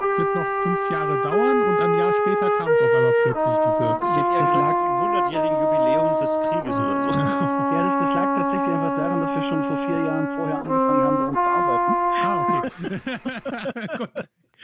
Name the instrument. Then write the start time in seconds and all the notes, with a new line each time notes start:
trombone
0.00 G4
1.30 G#4
2.65 A#4
3.34 D#4
4.00 F4
5.33 D#4
6.65 C#4
10.65 C4
11.34 F4